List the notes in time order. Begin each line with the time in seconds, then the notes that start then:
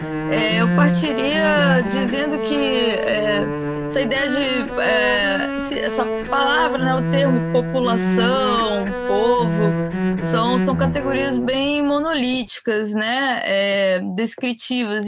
0.00 D#3
0.49 F3
1.05 A3
1.32 G3
1.56 F3
1.81 G3
2.10 A3
3.12 D3
4.17 D4
4.45 C#4
4.68 B3
5.21 C#4
5.73 A3
6.26 B3
6.78 E3
7.82 F#3
8.32 G#3
8.60 A#3
8.87 B3
9.38 E3
9.92 F#3
10.20 E3
10.45 F#3
10.71 E2
10.96 B2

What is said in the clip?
é, eu partiria dizendo que é, essa ideia de é, se, essa palavra, né, o termo população, povo, são, são categorias bem monolíticas, né, é, descritivas.